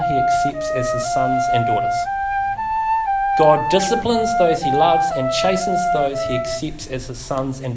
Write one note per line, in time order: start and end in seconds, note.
0.00 0.51 F5
0.52 1.03 D#5
1.03 2.04 F5
2.04 2.55 G5
2.56 3.06 A5
3.06 3.56 G5
3.56 3.78 A5
3.78 4.03 G5
4.07 4.58 F5
4.61 5.10 G5
5.10 5.59 E5
5.59 6.10 F5
6.11 6.62 E5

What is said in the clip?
he accepts as his sons and daughters. God disciplines those he loves and chastens those he accepts as his sons and